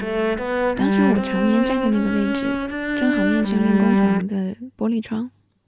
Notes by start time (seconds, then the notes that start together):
0.00 A3
0.38 B3
0.78 G3
1.16 C4
1.93 C#4
2.69 D4
3.44 G3